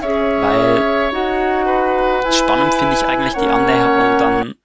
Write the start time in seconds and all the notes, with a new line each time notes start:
0.00 C#4 G#4 C#5 E5
1.11 D#4 F#4 F#5
1.65 B4
2.23 E4 G#5
3.32 A#3 C#4 C#5 F#5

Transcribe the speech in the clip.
Weil spannend finde ich eigentlich die Annäherung dann